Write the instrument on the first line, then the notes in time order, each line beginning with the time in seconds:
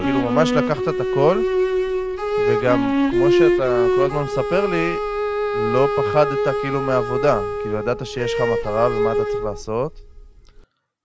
viola
0.00 C#4
0.24 B3
0.75 F#4
2.17 G#4
2.66 C#4
3.11 F4
3.64 F#4
4.09 G#4
8.18 A#4
8.64 G#4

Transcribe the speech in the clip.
וכאילו ממש לקחת את הכל, וגם, כמו שאתה כל הזמן מספר לי, לא פחדת כאילו מעבודה. כאילו, ידעת שיש לך מטרה ומה אתה צריך לעשות.